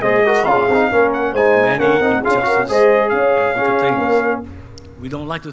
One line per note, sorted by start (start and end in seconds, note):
0.00 0.44 G#3
0.00 0.25 G#4
0.00 0.24 C5
0.00 0.45 D#5
0.25 0.46 F#4
0.25 0.47 A#4
0.45 0.68 C#4
0.45 0.68 F4
0.45 0.91 G#4
0.45 1.11 F5
0.68 0.90 C4
0.68 0.91 D#4
0.91 1.32 A#3
0.91 1.35 C#4
0.91 1.32 A#4
1.12 1.34 F#5
1.32 1.77 G#3
1.32 1.78 D#4
1.32 1.76 C5
1.32 1.79 G#5
1.77 2.00 A#3
1.77 2.00 C#4
1.77 2.20 A#4
1.77 2.23 F#5
2.00 2.22 C4
2.00 2.22 D#4
2.20 2.43 F4
2.20 2.43 G#4
2.20 2.68 F5
2.27 2.69 C#4
2.43 2.65 F#4
2.43 2.68 A#4
2.68 3.12 G#3
2.68 3.55 G#4
2.68 3.13 C5
2.68 3.09 D#5
3.09 3.98 C#4
3.09 3.58 C#5
3.09 4.41 F5
3.55 4.43 C#4
3.55 4.00 G#4
3.98 4.42 A#3
3.98 4.44 A#4